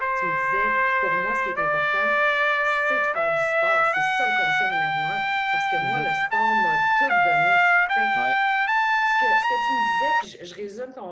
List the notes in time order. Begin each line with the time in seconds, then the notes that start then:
0.00 C5
1.56 D5
3.14 E5
3.93 F#5
4.70 G5
6.31 A5
7.09 F5
7.89 G5
8.67 A5
9.43 A#5